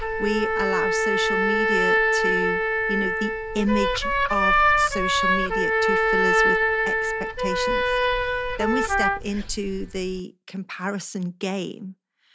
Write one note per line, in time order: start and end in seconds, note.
0.00 3.67 A4
3.67 3.97 B4
4.00 4.29 C#5
4.29 4.90 D5
4.90 5.49 C#5
5.49 7.32 A4
7.37 8.59 B4
8.59 8.88 A4
8.88 9.19 G4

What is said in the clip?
We allow social media to, you know, the image of social media to fill us with expectations. Then we step into the comparison game.